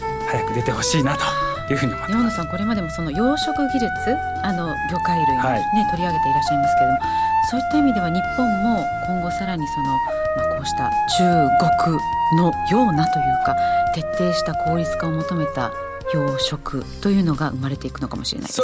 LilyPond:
\new Staff \with { instrumentName = "flute" } { \time 4/4 \tempo 4 = 116 a'4. b'8 cis''4 e''4~ | e''2 fis''2~ | fis''4 gis''8 a''4 gis''4 a''8~ | a''8 f''4 a''4 f''4.~ |
f''2~ f''8 ais''4 dis''8~ | dis''8 gis''4 f''4. ais''4 | gis''4 fis''4 f''4 dis''4 | f''8 dis''8 cis''2 c''4 | }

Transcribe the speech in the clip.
早く出てほしいなと。いうふうに思って山野さんこれまでもその養殖技術あの魚介類ね、はい、取り上げていらっしゃいますけれどもそういった意味では日本も今後さらにその、まあ、こうした中国のようなというか徹底した効率化を求めた養殖というのが生まれていくのかもしれないですね。